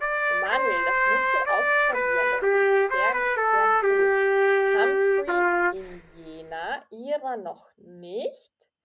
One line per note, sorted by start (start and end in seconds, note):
0.00 0.48 D5
0.51 1.45 C5
1.45 1.93 D5
1.93 2.41 B4
2.42 2.89 G4
2.90 3.13 C5
3.13 3.37 B4
3.37 3.83 A4
3.83 5.26 G4
5.28 5.75 F4